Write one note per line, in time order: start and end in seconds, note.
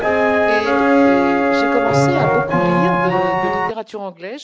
0.00 0.63 C4
0.00 2.14 G#4
0.00 0.62 D#5
0.00 0.62 G#5
0.63 1.87 C#4
0.63 3.71 C#5
0.63 2.49 F5
1.90 2.21 C#3
2.14 2.45 F#4
2.22 2.51 D#3
2.49 3.13 F3
2.49 3.11 F4
2.49 3.09 G#5
3.09 3.41 F#3
3.09 3.71 F#4
3.09 3.71 A#5
3.41 3.71 G#3